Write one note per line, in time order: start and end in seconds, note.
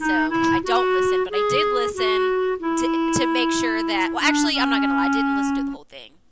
0.00 0.29 D#4
0.29 0.61 E4
0.62 1.27 F#4
1.29 1.93 G#4
1.94 2.58 F#4
2.59 4.19 E4
4.19 4.50 D4
4.50 5.77 C#4